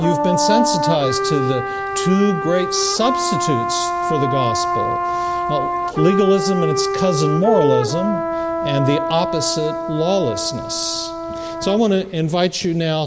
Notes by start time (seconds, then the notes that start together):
0.00 D4
1.00 G4
2.98 F4
5.96 G4
7.43 A4
7.88 E4